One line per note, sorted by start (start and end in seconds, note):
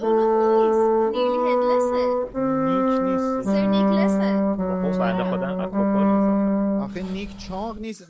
0.00 1.12 A3
1.12 2.25 B3
2.33 3.44 C4
3.44 4.56 G3
4.56 5.70 F#3
5.71 6.84 G3